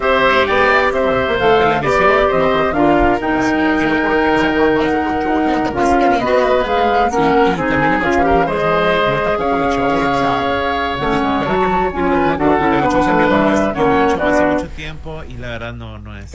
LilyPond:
<<
  \new Staff \with { instrumentName = "flute" } { \time 4/4 \tempo 4 = 131 e''4 g''4 e''4 f''4 | d''4 dis''4 f''4 g''4~ | g''2~ g''8 fis''4.~ | fis''8 f''4 dis''4 f''4 fis''8~ |
fis''8 gis''4 f''4 dis''4.~ | dis''8 f''2.~ f''8 | fis''4 a''4 gis''4 fis''4~ | fis''4 e''4 fis''4 d''4 | }
  \new Staff \with { instrumentName = "oboe" } { \time 4/4 c''4 d''4 c''2 | d''4 c''4 ais'2~ | ais'1~ | ais'4. b'2 ais'8~ |
ais'8 gis'4. ais'8 c''4.~ | c''8 cis''2.~ cis''8~ | cis''2~ cis''8 b'8 a'4 | b'2 cis''4 fis'4 | }
  \new Staff \with { instrumentName = "clarinet" } { \time 4/4 g'2. a'4 | g'2 f'4 dis'4~ | dis'1~ | dis'8 f'4 fis'4 gis'4 cis'8~ |
cis'8 dis'4 f'8 g'8 gis'4.~ | gis'1 | cis'4 fis'4 f'4 fis'8 e'8 | d'2 cis'4 d'4 | }
  \new Staff \with { instrumentName = "bassoon" } { \time 4/4 c'4 b4 c'8. ais16 a4 | b4 c'4 d'4 dis'4~ | dis'4 dis2~ dis8 dis'8~ | dis'8 cis'4 b4 gis4 ais8~ |
ais8 c'4 cis'4 gis4.~ | gis8 cis'2.~ cis'8 | a8 gis8 fis4 cis'4 d'8 cis'8 | b8 a8 g4 ais4 b4 | }
>>